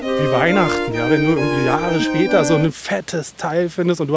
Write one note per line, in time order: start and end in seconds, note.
0.00 0.44 C4
0.00 0.48 G4
0.00 0.46 C5
0.00 0.46 D#5
0.46 0.89 D4
0.46 0.91 F4
0.46 2.02 A#4
0.46 0.90 F5
0.89 1.34 D#4
0.89 1.35 D#4
0.89 1.36 G5
1.36 1.80 D4
1.36 1.80 F4
1.36 1.77 G#5
1.77 2.24 D#4
1.77 2.23 D#4
1.77 2.66 G5
2.03 2.25 C5
2.23 2.67 B3
2.23 2.67 D4
2.23 2.67 D5